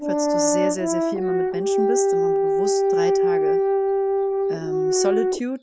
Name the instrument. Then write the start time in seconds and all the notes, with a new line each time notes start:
horn
0.00 D4
0.77 E4
1.15 F#4
1.52 G4
4.60 F#4